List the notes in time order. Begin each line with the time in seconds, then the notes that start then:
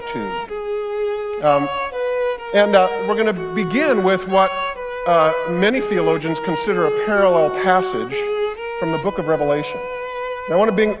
0.00 A#4
0.48 G#4
1.45 C#5
1.92 B4
2.38 A#4
3.36 F#4
4.29 C#5
4.75 B4
5.74 G#4
6.23 A#4
6.69 G#4
7.15 F#4
8.10 G#4
8.57 A#4
9.06 B4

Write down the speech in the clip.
2. Um, and uh, we're going to begin with what uh, many theologians consider a parallel passage from the book of Revelation. Now, I want to